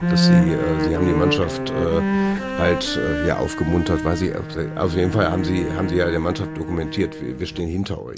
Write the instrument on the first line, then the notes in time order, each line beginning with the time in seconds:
cello
0.00 F3
0.47 D#3
0.93 D3
1.44 C3
1.89 G3
2.38 C4
2.84 D4
3.33 D#4
4.28 D#3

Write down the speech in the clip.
dass sie äh, sie haben die Mannschaft äh, halt äh, ja aufgemuntert, weil sie auf jeden Fall haben sie haben sie ja der Mannschaft dokumentiert, wir, wir stehen hinter euch.